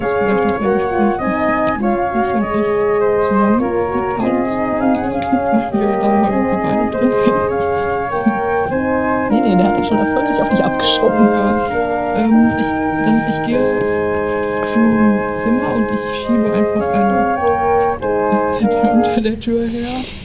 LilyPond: <<
  \new Staff \with { instrumentName = "flute" } { \time 4/4 \tempo 4 = 100 f''4 fis''4 gis''4 f''4 | dis''2 cis''4 dis''4 | f''16 fis''16 f''4 dis''2~ dis''8~ | dis''8 f''4 g''4 gis''4 f''8~ |
f''8 g''2 f''4.~ | f''8 g''2 gis''4.~ | gis''2. dis''4 | f''4 g''4 gis''4 f''4 | }
  \new Staff \with { instrumentName = "flute" } { \time 4/4 cis''2 dis''4 cis''4~ | cis''4 c''4 ais'4 gis'4~ | gis'4. g'4 gis'4 c''8~ | c''8 cis''2 c''4 ais'8~ |
ais'4. c''2 ais'8~ | ais'2~ ais'8 c''4.~ | c''1 | cis''2 c''4 ais'8 gis'8 | }
  \new Staff \with { instrumentName = "horn" } { \time 4/4 gis'4 fis'8 f'8 dis'4 f'8 fis'8 | gis'2 f'8 fis'8 f'8 dis'8~ | dis'8 cis'4 ais4 c'8 dis'8 gis'8~ | gis'4. ais'4 dis'4 f'8~ |
f'8 dis'2. d'8~ | d'8 dis'2.~ dis'8~ | dis'2. gis'4~ | gis'4 ais'4 dis'4 d'4 | }
  \new Staff \with { instrumentName = "tuba" } { \time 4/4 cis'8 c'8 ais4 c'4 cis'4 | gis2 ais4 c'4~ | c'8 cis'2 c'4 gis8~ | gis8 cis'4 ais4 c'4 d'8~ |
d'8 dis'8 d'8 c'8 ais8 gis4 ais8~ | ais8 dis'4 dis4 gis4.~ | gis1 | cis'8 c'8 ais4 gis4 ais4 | }
>>